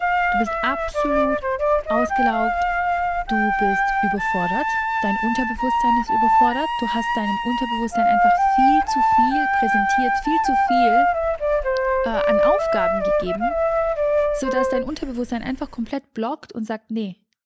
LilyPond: \new Staff \with { instrumentName = "flute" } { \time 4/4 \tempo 4 = 129 f''4 e''4 d''4 c''8 d''8 | dis''8 g''8 f''2 g''4~ | g''4 a''2. | ais''4 a''4 ais''2~ |
ais''4 f''4 g''4 a''4 | g''2 a''8 g''8 f''4 | e''8 d''8 c''4 d''4 e''4 | d''8 e''16 f''16 e''4 d''4 c''4 | }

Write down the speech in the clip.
Du bist absolut ausgelaugt, du bist überfordert, dein Unterbewusstsein ist überfordert, du hast deinem Unterbewusstsein einfach viel zu viel präsentiert, viel zu viel äh, an Aufgaben gegeben, so dass dein Unterbewusstsein einfach komplett blockt und sagt, nee,